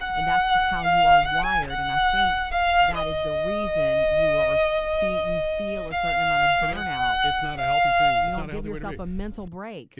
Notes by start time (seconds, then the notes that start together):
0.00 F#5
0.83 F5
1.24 F#5
1.43 G#5
1.69 F#5
2.51 F5
2.94 D#5
5.90 F5
6.75 F#5
7.57 F5